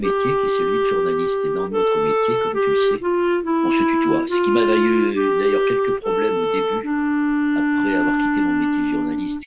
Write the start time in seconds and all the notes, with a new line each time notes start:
0.02 G4
1.71 A4
2.54 G4
3.00 F4
3.43 E4
4.27 F4
5.13 G4
6.02 A4
6.83 D4